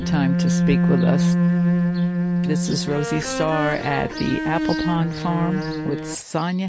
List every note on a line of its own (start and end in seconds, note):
0.00 2.91 F3
2.91 3.21 A#3
3.23 3.48 C4
3.48 3.78 D4
3.80 4.09 A#3
4.12 4.98 D#4
4.98 6.15 D#3